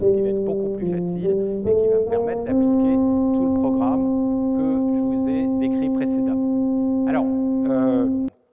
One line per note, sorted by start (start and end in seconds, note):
0.00 0.81 G3
0.81 1.22 F3
1.22 1.64 G3
1.64 2.06 A3
2.06 2.48 A#3
2.48 8.28 C4